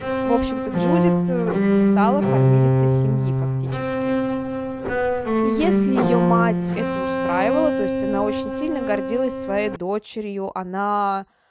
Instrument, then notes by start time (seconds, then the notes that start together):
double bass
0.00 C4
0.73 F3
1.52 G3
2.23 C3
3.72 C4
4.88 B3
5.25 A3
5.60 G3
6.01 F3
6.74 C4